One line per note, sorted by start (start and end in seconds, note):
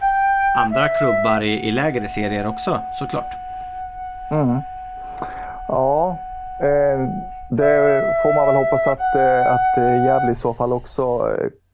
0.00 0.69 G5
0.70 1.37 E5
1.37 7.58 F#5
7.58 8.96 E5
8.97 10.34 F#5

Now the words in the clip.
andra klubbar i, i lägre serier också såklart. Mm. Ja, eh, det får man väl hoppas att, eh, att eh, Gävle i så fall också eh,